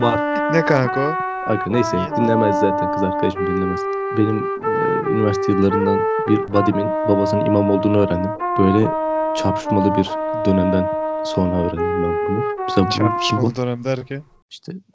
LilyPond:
\new Staff \with { instrumentName = "trombone" } { \time 4/4 \tempo 4 = 143 d'2 fis'2 | e'4 d'2. | g'2. a'4 | g'4. a'16 ais'16 a'4 g'8 f'8 |
dis'1 | f'4 dis'2 d'4 | dis'1 | gis'2 fis'4 f'4 | }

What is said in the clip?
Var. Ne kanka o? Aga neyse Niye lan? dinlemez zaten kız arkadaşım dinlemez. Benim e, üniversite yıllarından bir badimin babasının imam olduğunu öğrendim. Böyle çarpışmalı bir dönemden sonra öğrendim ben bunu. Mesela bu, bu, Çarpışmalı dönem derken. işte